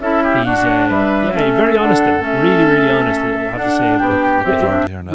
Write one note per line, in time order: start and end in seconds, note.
0.00 0.44 C#4
0.00 0.45 E4
0.00 0.23 A4
0.00 0.44 E5
0.23 0.45 G4
0.44 0.89 D4
0.44 1.31 D4
0.44 0.88 F#4
0.44 0.88 F#5
0.88 1.34 G3
0.88 1.32 B4
0.88 1.78 E5
1.31 1.78 A3
1.31 1.76 C#4
1.31 3.98 A4
1.78 2.20 D3
1.78 2.19 D4
1.78 2.22 F#5
2.19 3.53 A3
2.19 3.52 C#4
2.19 3.56 E5
3.55 4.44 D4
3.55 4.00 D4
3.55 3.98 F#5
3.98 4.42 B3
3.98 4.87 G4
3.98 4.42 G5
4.42 4.87 C4
4.42 4.67 C4
4.42 4.87 E5
4.67 4.87 D4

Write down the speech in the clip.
he's uh, yeah, very honest in it. Really, really honest, I have to say. But Look- looking forward to hearing that.